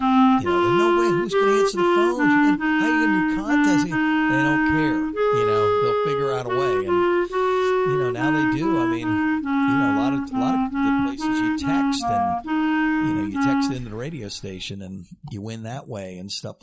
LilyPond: \new Staff \with { instrumentName = "clarinet" } { \time 4/4 \tempo 4 = 140 c'4 f'2 g'4 | f'4 d'4 dis'2 | d'4 dis'2. | gis'2. fis'4 |
f'4 fis'2 dis'4 | e'4 dis'4 cis'2 | c'4 cis'4 dis'4 cis'4 | ais4 dis'2 cis'4 | }